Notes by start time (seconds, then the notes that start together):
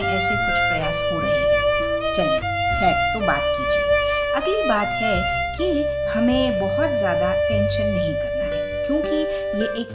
0.00 F5
0.81 D5
2.00 D#5
2.41 F5
3.20 D5
4.40 D#5
4.79 F5
5.58 D5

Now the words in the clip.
ऐसे कुछ प्रयास हो रहे हैं। चलिए। खैर तो बात कीजिए। अगली बात है कि हमें बहुत ज़्यादा टेंशन नहीं करना है, क्योंकि ये एक